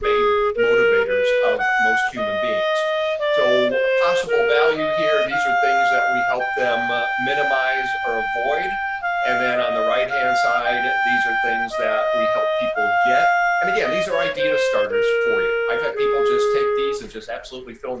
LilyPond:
\new Staff \with { instrumentName = "clarinet" } { \time 4/4 \tempo 4 = 113 gis'4 ais'4 b'4 fis''4 | dis''2 d''4 c''4 | ais'4 dis''4 f''2 | g''1~ |
g''4 f''4 dis''4 f''4 | g''2 dis''2 | f''2 dis''8 cis''8 c''4 | ais'2 gis'2 | }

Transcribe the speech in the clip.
main motivators of most human beings. So possible value here, these are things that we help them uh, minimize or avoid. And then on the right-hand side, these are things that we help people get. And again, these are idea starters for you. I've had people just take these and just absolutely fill in